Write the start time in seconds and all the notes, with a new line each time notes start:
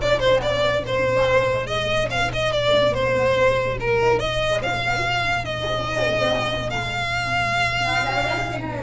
0.01 D5
0.19 C5
0.42 D5
0.86 C5
1.66 D#5
2.10 F5
2.33 D#5
2.52 D5
2.94 C5
3.80 A#4
4.19 D#5
4.62 F5
5.45 D#5
6.70 F5